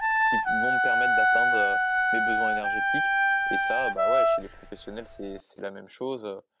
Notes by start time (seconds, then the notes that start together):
0.00 A5
0.44 F#5
2.62 G5
3.95 E5